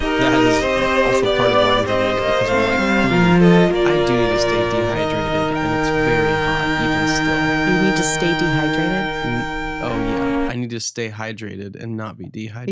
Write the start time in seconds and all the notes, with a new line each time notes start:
0.00 D#4 G4 A#4 D#5
0.61 C4 C5
1.22 B3 D5
1.85 C4 C5 D#5
2.18 A#3
2.44 A3 C4 F5
2.78 G3
3.09 F3 F4 A#4
3.39 A4 D#5
3.68 A#3 A#4 D5
4.34 A#2
4.92 D#3 D#4 D#5
5.54 G5
9.90 A#3 C#4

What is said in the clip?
that is also part of why I'm drinking it is because I'm like, hmm, I do need to stay dehydrated and it's very hot even still. you need to stay dehydrated. N- Oh yeah, I need to stay hydrated and not be dehydrated.